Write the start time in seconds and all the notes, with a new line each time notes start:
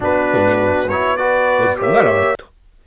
0.00 B3 D4 F#4 B4
0.88 E4 C#5
1.16 F#4 B4 D5
1.76 A#3 G4 C#5 E5